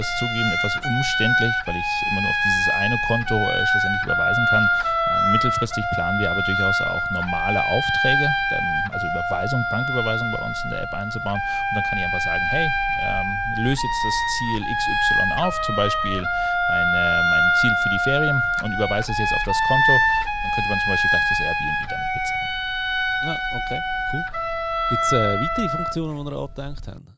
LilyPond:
\new Staff \with { instrumentName = "oboe" } { \time 4/4 \tempo 4 = 74 f''4 fis''4 gis''2 | fis''4 f''4 e''4 f''4~ | f''4 g''2 f''4~ | f''2 g''2~ |
g''4 ais''4 gis''4 dis''4 | f''2. fis''8 gis''8 | a''4 gis''2 fis''4~ | fis''2 e''2 | }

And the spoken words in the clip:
ist zugegeben etwas umständlich, weil ich es immer nur auf dieses eine Konto äh, schlussendlich überweisen kann. Äh, mittelfristig planen wir aber durchaus auch normale Aufträge, also Überweisung, Banküberweisung bei uns in der App einzubauen und dann kann ich einfach sagen, hey, ähm, löse jetzt das Ziel XY auf, zum Beispiel mein, äh, mein Ziel für die Ferien und überweise es jetzt auf das Konto. Dann könnte man zum Beispiel gleich das Airbnb damit bezahlen. Ja, okay, cool. Gibt es äh, weitere Funktionen, die ihr angedenkt habt?